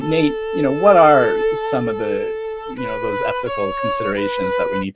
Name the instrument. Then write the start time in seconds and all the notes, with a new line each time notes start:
violin
0.00 A4
2.76 B4
3.45 C#5
4.16 B4